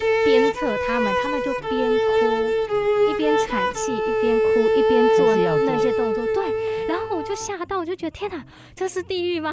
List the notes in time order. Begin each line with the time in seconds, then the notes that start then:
0.00 A4
0.54 B4
1.62 A4
2.68 G#4
3.21 A4
3.48 B4
3.74 A4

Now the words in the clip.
鞭策他们，他们就边哭一边喘气，一边哭一边做那些动作。对，然后我就吓到，我就觉得天哪，这是地狱吗？